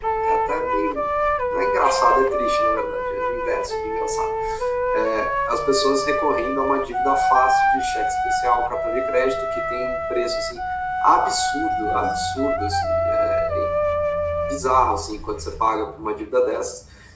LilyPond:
\new Staff \with { instrumentName = "flute" } { \time 4/4 \tempo 4 = 131 a'4 b'4 d''4 b'4 | c''4 d''4 b'2 | a'2 b'4 cis''4 | d''2. fis''4 |
g''4 fis''2 e''4~ | e''2. fis''4~ | fis''2. e''8 fis''16 g''16 | e''4. d''2~ d''8 | }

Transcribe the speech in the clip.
é até meio, não é engraçado, é triste na verdade, é o inverso de engraçado. É, as pessoas recorrendo a uma dívida fácil de cheque especial, cartão de crédito, que tem um preço assim absurdo, absurdo, assim, é, bizarro assim, quando você paga por uma dívida dessas